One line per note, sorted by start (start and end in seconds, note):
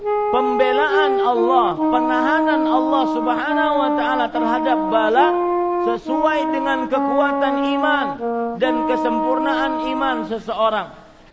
0.00 0.85 G#4
0.85 1.28 G4
1.30 1.73 F4
1.73 3.43 D#4
3.43 4.29 D4
4.29 5.11 D#4
5.11 5.97 F4
6.03 6.88 D#4
6.88 8.15 C#4
8.15 8.58 A#3
8.59 10.31 D#4